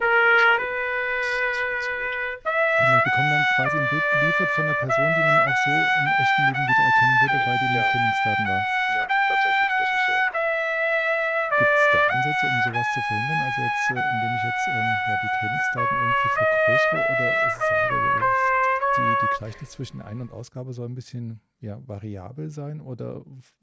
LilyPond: \new Staff \with { instrumentName = "trumpet" } { \time 4/4 \tempo 4 = 99 ais'4 b'2. | e''4 fis''4 d''2 | e''4 fis''4 g''8. fis''16 a''4 | g''2 fis''4 g''4 |
fis''4 e''2 d''4 | fis''4 gis''2 fis''4~ | fis''2 cis''4 dis''4 | e''4 dis''8 cis''8 c''4 cis''4 | }